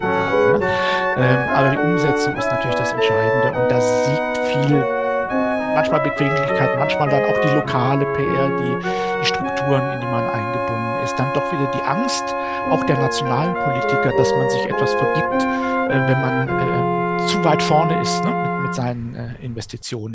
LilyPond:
<<
  \new Staff \with { instrumentName = "trumpet" } { \time 4/4 \tempo 4 = 102 fis''4 a''4 gis''4 fis''4 | gis''4 a''4 fis''2~ | fis''4 gis''4 e''4 dis''8 e''16 fis''16 | dis''4 cis''2 fis''4 |
gis''1~ | gis''2~ gis''8 g''8 f''4 | ais''4 gis''4 g''8 f''8 g''4 | f''1 | }
  \new Staff \with { instrumentName = "horn" } { \time 4/4 a'8 b'8 cis''4 d''8 e''8 a'4 | e''8 d''8 cis''4 b'2 | cis''4 dis''4. cis''4. | c''4 gis'2 ais'4 |
cis''1~ | cis''2~ cis''8 c''8 cis''4~ | cis''4 c''2~ c''8 ais'8 | gis'1 | }
  \new Staff \with { instrumentName = "trombone" } { \time 4/4 cis'4 fis'4. f'8 fis'4 | e'2 dis'2 | fis'4. dis'8 e'8 gis'8 a'8 dis'8 | gis'8 fis'8 e'4 cis'4 fis'4~ |
fis'4 f'2.~ | f'1 | ais4 f'2 e'4 | f'1 | }
  \new Staff \with { instrumentName = "tuba" } { \time 4/4 fis8 gis8 fis4 b8 cis'8 d'4 | cis'8 b8 a4 b2 | ais4 c'4 cis'4 fis4 | gis4 cis4 f4 fis4 |
cis'1~ | cis'4. c'8 ais4. gis8 | g4 gis8 ais8 c'4 c4 | f1 | }
>>